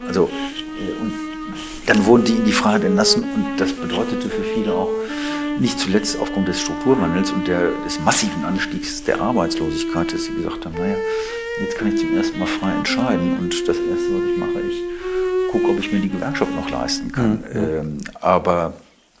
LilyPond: \new Staff \with { instrumentName = "viola" } { \time 4/4 \tempo 4 = 112 b8 cis'8 dis'2~ dis'8 cis'8 | b4 gis4 cis'4 b4 | a4. d'4 cis'8 d'4~ | d'1~ |
d'4 e'2. | a'4 ais'4 e'4 dis'8 d'8 | c'4 f'2. | fis'4 f'8 dis'8 cis'2 | }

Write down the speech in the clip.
Also, äh, und dann wurden die in die Freiheit entlassen und das bedeutete für viele auch, nicht zuletzt aufgrund des Strukturwandels und der, des massiven Anstiegs der Arbeitslosigkeit, dass sie gesagt haben, naja, jetzt kann ich zum ersten Mal frei entscheiden und das Erste, was ich mache, ich gucke, ob ich mir die Gewerkschaft noch leisten kann. Mhm. Ähm, aber